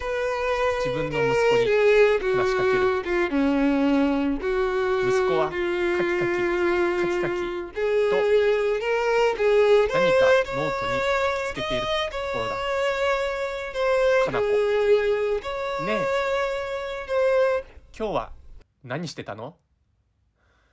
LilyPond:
\new Staff \with { instrumentName = "violin" } { \time 4/4 \tempo 4 = 109 b'2 ais'4 gis'4 | fis'4. f'8 cis'2 | fis'2 f'2~ | f'2 gis'2 |
ais'4 gis'4 c''4 cis''4~ | cis''4 dis''4 cis''2~ | cis''4 c''4 gis'2 | cis''2. c''4 | }